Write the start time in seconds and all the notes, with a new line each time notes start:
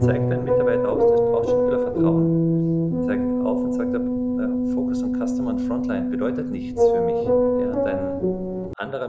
0.00 B2
0.46 B3
0.97 A#3
1.45 B3
1.95 E3
2.90 B3
6.76 A#3
7.25 B3
7.72 C#4
8.21 F#3